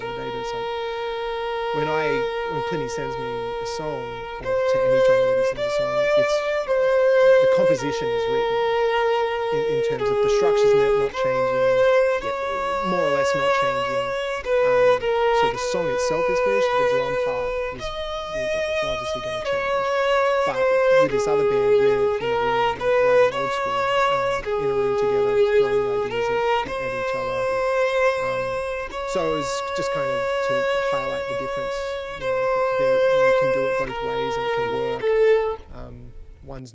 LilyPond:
\new Staff \with { instrumentName = "violin" } { \time 4/4 \tempo 4 = 54 ais'1 | c''4 d''4 c''4 ais'4~ | ais'4 gis'4 c''4 cis''4~ | cis''4 b'8 ais'8 b'2 |
dis''4. cis''4 c''8 gis'4 | ais'8 b'8 cis''4 gis'4. ais'8 | c''2 cis''2~ | cis''4 c''4. ais'4 a'8 | }